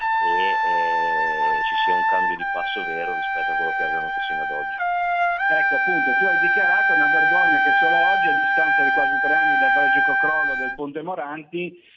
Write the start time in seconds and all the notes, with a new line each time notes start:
0.00 A5
2.38 G5
4.78 F5
5.38 G5